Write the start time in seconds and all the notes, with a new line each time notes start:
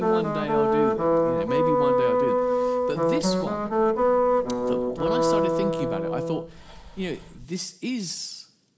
0.00 A3
0.22 G#3
0.46 A3
0.96 E3
1.46 B3
2.94 E3
3.22 F#3
3.44 G#3
3.69 A3
3.95 B3
4.43 B2
4.96 E3